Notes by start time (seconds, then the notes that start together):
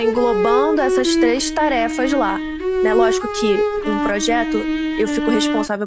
0.00 A4
0.15 G#4
0.78 F#4
1.04 E4
1.37 D#4
2.59 F#4
3.20 G#4
3.83 D4
4.14 D#4
5.05 D4